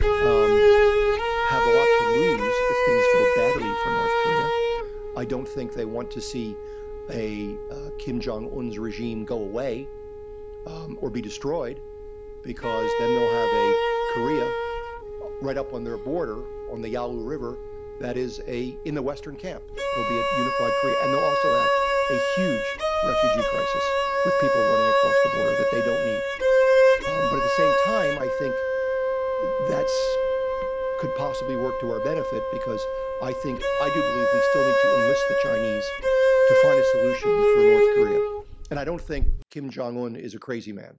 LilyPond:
\new Staff \with { instrumentName = "violin" } { \time 4/4 \tempo 4 = 50 gis'4 ais'4 b'4 ais'4 | gis'1~ | gis'2~ gis'8 ais'4.~ | ais'8 gis'2.~ gis'8~ |
gis'8 cis''2~ cis''8 dis''8 cis''8~ | cis''2 c''8 cis''4 c''8~ | c''1 | cis''2 c''4 gis'4 | }